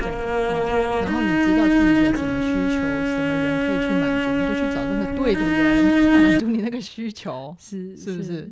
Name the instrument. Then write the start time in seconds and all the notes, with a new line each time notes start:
cello
0.00 A#3
1.06 D#4
2.15 C#4
5.34 D#4